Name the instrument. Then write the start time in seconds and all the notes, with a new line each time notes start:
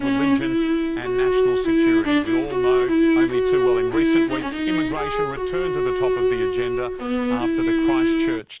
viola
0.00 C#4
0.39 E4
1.02 F#4
1.64 E4
2.04 D4
2.25 E4
2.50 F#4
2.88 E4
3.29 F#4
3.92 E4
4.29 D#4
4.42 C#4
4.51 D#4
4.95 G#4
5.36 F#4
6.99 B3
7.40 E4